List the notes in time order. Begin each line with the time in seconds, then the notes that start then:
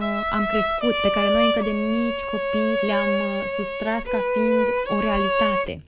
0.00 E5
0.80 D5
1.61 C#5
4.05 B4
4.85 C#5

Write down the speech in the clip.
uh, am crescut, pe care noi încă de mici copii le-am uh, sustras ca fiind o realitate.